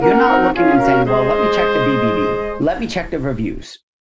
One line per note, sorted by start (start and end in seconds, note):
0.00 0.26 A#3
0.00 0.26 C#4
0.00 0.53 A#4
0.00 0.52 F#5
0.26 0.52 C4
0.26 0.52 D#4
0.54 1.07 C#4
0.54 0.80 F4
0.54 0.78 G#4
0.54 1.05 F5
0.78 1.04 F#4
0.78 1.04 A#4
1.04 2.63 G#3
1.04 2.60 G#4
1.04 2.62 C5
1.04 2.61 D#5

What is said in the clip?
you're not looking and saying, well, let me check the BBB. Let me check the reviews.